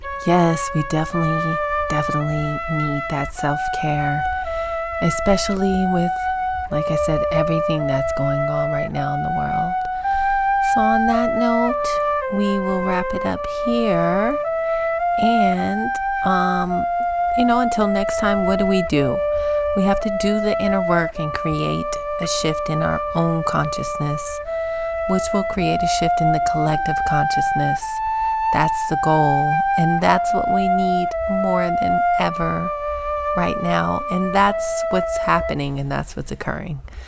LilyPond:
\new Staff \with { instrumentName = "flute" } { \time 4/4 \tempo 4 = 54 cis''4 d''4 e''4 fis''4 | e''4 fis''4 d''4 e''4 | fis''4 g''4 e''8 d''8 c''4 | d''4 e''8 f''8 g''4 f''4 |
e''4 d''4 e''4 d''4~ | d''2 e''4 f''4 | g''4 a''4 g''4 f''4 | e''8 f''8 d''2 e''4 | }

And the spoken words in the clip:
Yes, we definitely, definitely need that self care, especially with, like I said, everything that's going on right now in the world. So, on that note, we will wrap it up here. And, um, you know, until next time, what do we do? We have to do the inner work and create a shift in our own consciousness, which will create a shift in the collective consciousness that's the goal. And that's what we need more than ever right now. And that's what's happening and that's what's occurring.